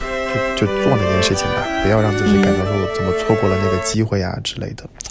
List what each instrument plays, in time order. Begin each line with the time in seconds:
0.00 cello C4, viola G4, violin C5 E5
0.65 cello G3, violin B4 D5
0.98 cello A3, violin C5
1.31 cello B3, violin D5 G5
1.62 cello C#4, viola E4, violin E5
1.96 cello D4, viola F#4, violin D5 F#5
2.32 viola G4
2.64 cello A3, viola A4, violin E5
3.28 violin C#5